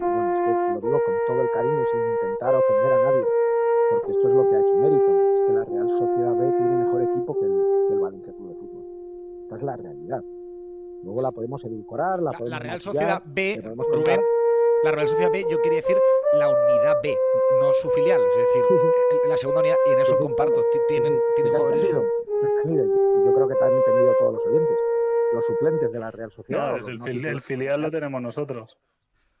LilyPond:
\new Staff \with { instrumentName = "horn" } { \time 4/4 \tempo 4 = 74 f'4 ais'2 c''4 | ais'4 g'2 f'4~ | f'4 g'4 f'2~ | f'1~ |
f'4 ais'4. a'8 ais'8 c''8 | d''4 c''4 b'2 | c''4 ais'2~ ais'8 gis'8 | g'4 c''4 ais'2 | }